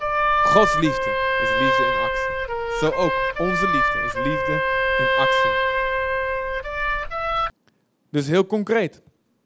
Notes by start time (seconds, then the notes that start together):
0.00 D5
0.83 C5
2.48 A#4
2.91 C5
3.35 D5
4.14 C5
6.63 D5
7.09 E5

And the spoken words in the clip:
Gods liefde is liefde in actie. Zo ook onze liefde is liefde in actie. Dus heel concreet.